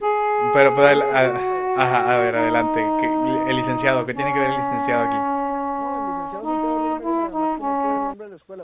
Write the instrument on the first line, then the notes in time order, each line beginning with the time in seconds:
saxophone
0.00 G#4
1.18 F#4
2.32 D#4
4.12 C#4
6.41 D#4
7.00 E4
7.30 D#4
7.57 C#4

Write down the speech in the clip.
pero, pero, a- ajá, a ver, adelante, ¿qué- el licenciado, ¿qué tiene que ver el licenciado aquí? No, el licenciado Santiago Romero nada más tenía que ver el nombre de la escuela,